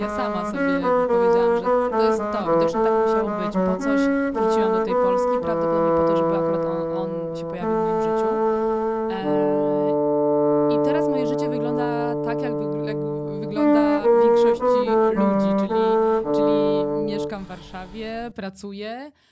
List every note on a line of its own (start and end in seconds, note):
0.00 0.53 G#3
0.53 0.80 C#4
0.82 1.07 B3
1.07 1.61 A#3
1.63 1.90 B3
1.91 2.17 A3
2.17 2.43 G#3
2.43 2.70 E3
2.72 3.24 A3
3.24 3.51 G#3
3.53 3.78 F#3
3.78 4.32 C#4
4.33 4.86 A3
4.86 5.41 B3
5.41 7.57 E3
7.60 9.21 A3
9.21 13.53 D3
13.54 14.01 D4
14.01 14.56 A#3
14.59 14.85 B3
14.85 15.12 A3
15.15 15.68 G3
15.68 16.22 A3
16.23 17.31 D3